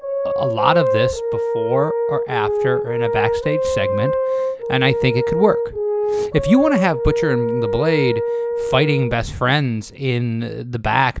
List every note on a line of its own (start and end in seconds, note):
0.00 0.55 C#5
0.55 1.13 C5
1.13 2.28 A#4
2.28 2.85 G#4
2.85 3.42 A#4
3.42 4.57 C5
4.59 5.72 A#4
5.72 6.30 G#4
6.31 6.89 C#5
6.90 9.20 A#4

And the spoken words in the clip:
a lot of this before or after or in a backstage segment, and I think it could work. If you want to have Butcher and the Blade fighting best friends in the back